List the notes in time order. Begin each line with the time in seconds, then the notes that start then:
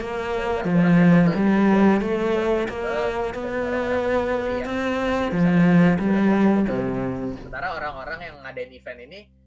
0.00 A#3
0.64 F3
1.35 G3
2.01 A3
2.68 A#3
3.34 B3
4.65 C4
5.31 F3
5.99 G3
6.69 C3